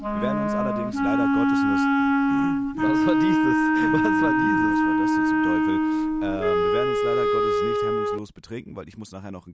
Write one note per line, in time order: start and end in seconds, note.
0.00 0.91 G#3
0.92 2.74 C#4
2.74 6.38 D#4
6.38 8.19 G#4